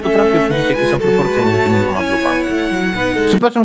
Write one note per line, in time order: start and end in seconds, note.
0.00 0.73 A3
0.00 0.50 C#4
0.00 0.50 A4
0.00 0.50 E5
0.50 0.74 D#4
0.50 0.98 B4
0.50 0.73 F#5
0.73 0.99 G#3
0.73 0.99 F4
0.73 0.97 G#5
0.98 1.24 F#3
0.98 1.96 F#4
0.98 1.23 A4
0.98 1.95 A5
1.23 1.46 G#3
1.23 1.47 B4
1.46 1.70 A3
1.46 2.93 C#5
1.70 1.95 B3
1.95 2.20 C#4
1.95 2.94 E4
1.95 2.43 G#5
2.21 2.45 B3
2.43 2.70 A3
2.43 3.38 F#5
2.70 2.94 F#3
2.94 3.15 B3
2.94 3.38 D#4
2.94 3.14 B4
3.14 3.38 G#3
3.14 3.38 A4